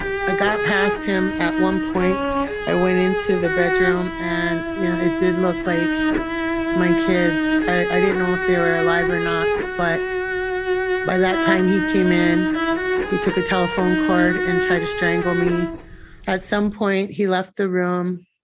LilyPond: \new Staff \with { instrumentName = "cello" } { \time 4/4 \tempo 4 = 122 g'4 gis'4 dis'2 | cis'4 gis'2 fis'4 | e'2.~ e'8 dis'8~ | dis'8 e'2 dis'4 gis'8~ |
gis'8 fis'2 gis'4 fis'8~ | fis'2. e'8 dis'8~ | dis'4. e'8 fis'8 gis'8 ais'4 | dis'4 fis'4 gis'4 fis'8 e'8 | }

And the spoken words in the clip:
I got past him at one point. I went into the bedroom and you know it did look like my kids. I, I didn't know if they were alive or not, but by that time he came in, he took a telephone cord and tried to strangle me. At some point he left the room